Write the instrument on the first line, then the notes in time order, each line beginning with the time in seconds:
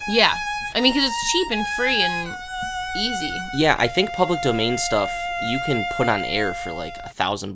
violin
0.00 G#5
0.76 A#5
1.51 G#5
2.25 F#5
3.77 F5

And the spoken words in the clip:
Yeah. I mean, because it's cheap and free and easy. Yeah, I think public domain stuff you can put on air for like a thousand